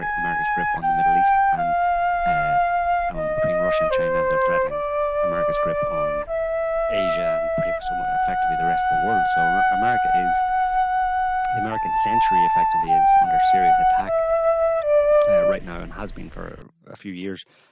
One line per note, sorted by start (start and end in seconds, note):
0.00 0.78 G#5
0.81 1.57 G5
1.57 3.12 F5
3.14 3.90 D#5
3.90 4.68 C5
4.69 6.25 D5
6.26 7.79 E5
7.79 11.68 F#5
11.69 12.86 A5
12.86 13.24 G5
13.24 14.02 F#5
14.04 14.81 E5
14.81 15.59 D5